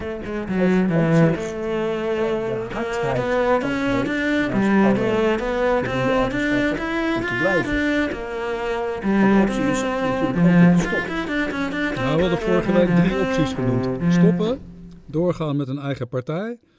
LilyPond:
\new Staff \with { instrumentName = "cello" } { \time 4/4 \tempo 4 = 133 a8 gis8 fis4 e4 a4~ | a2 ais4 b4 | cis'4 d'4 g4 a4 | b4 c'4 d'4 e'4 |
f'4 d'4 ais2 | g4 c'2 f4 | f'8 e'8 d'8 cis'8 d'8 c'8 ais8 a8 | g8 f8 c'4 c4 f4 | }